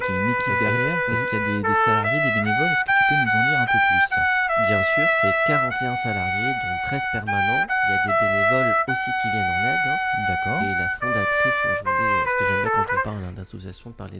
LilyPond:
\new Staff \with { instrumentName = "trumpet" } { \time 4/4 \tempo 4 = 147 b'1 | a'4 e''4 fis''4 g''4 | fis''4 g''4 fis''4 e''4~ | e''2 fis''2~ |
fis''4.~ fis''16 g''4 fis''4 e''16~ | e''4.~ e''16 fis''2~ fis''16~ | fis''2. d''4~ | d''4 c''4 b'4 a'8 b'16 c''16 | }